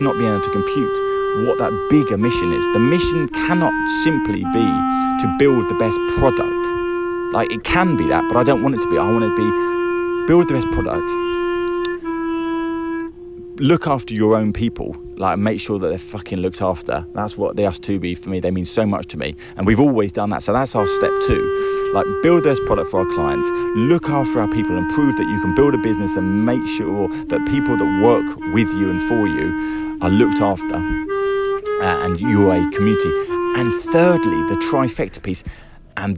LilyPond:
\new Staff \with { instrumentName = "clarinet" } { \time 4/4 \tempo 4 = 55 g'2 f'4 dis'4 | c'4 f'2 e'4 | f'4. e'8 f'4 e'4 | f'1~ |
f'2. g'4~ | g'4 f'4 dis'2~ | dis'4 d'4 dis'4. d'8 | dis'8 g'8 gis'8 d'8 g'8 f'8 e'4 | }